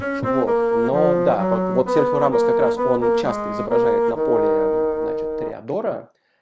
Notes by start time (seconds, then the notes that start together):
0.00 C#4
0.23 C4
0.46 A#3
0.92 F3
1.37 F#3
1.85 B3
2.31 A#3
2.76 B3
3.00 A#3
3.23 G#3
3.69 A#3
4.14 D#3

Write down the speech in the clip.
Вот. Но да, вот Серхио Рамос как раз, он часто изображает на поле, значит, Триадора,